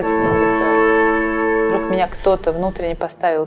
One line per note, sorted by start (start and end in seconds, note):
0.00 2.01 A3
0.00 2.01 E4
0.00 2.01 A4
0.00 2.00 C#5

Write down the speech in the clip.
очень индивидуально. Вдруг меня кто-то внутренне поставил